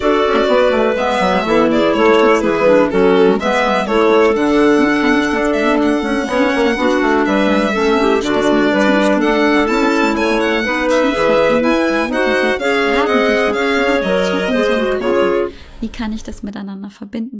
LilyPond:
<<
  \new Staff \with { instrumentName = "violin" } { \time 4/4 \tempo 4 = 124 d''2 e''4. d''8 | cis''4 b'4 a'4 e''4 | cis''4 fis''2~ fis''8 e''8 | fis''2. e''4~ |
e''4 d''2 fis''4 | a''4 gis''8 fis''4 e''4. | gis''4 fis''4 f''4 fis''4 | f''4 dis''2 cis''4 | }
  \new Staff \with { instrumentName = "clarinet" } { \time 4/4 a'4 b'2 a'8 gis'8 | a'4 gis'4 fis'4 b'4 | a'1~ | a'4 cis''4 fis'4 b'4 |
a'8 g'8 fis'4 b'4 a'4~ | a'4 cis''4 b'2~ | b'4 c''4 cis''4 dis''4 | cis''2 c''4 gis'4 | }
  \new Staff \with { instrumentName = "clarinet" } { \time 4/4 fis'2 b4 e'4~ | e'4. d'8 cis'4 b4 | e'4 d'2.~ | d'4 cis'4 d'2 |
cis'4 d'2. | e'2 dis'4 gis'4 | e'4 fis'4 gis'2~ | gis'4 ais'4 gis'8 fis'8 f'4 | }
  \new Staff \with { instrumentName = "bassoon" } { \time 4/4 d'8 cis'8 b8 a8 gis8 fis8 e4 | a4 e4 fis4 gis4 | a4 d2 d'4~ | d'8 cis'8 b8 ais8 b8 a8 g4 |
a4 d4 g4 d'4 | cis'4 a4 b4 e4 | e'4 dis'4 cis'4 c'4 | cis'4 fis4 gis4 cis4 | }
>>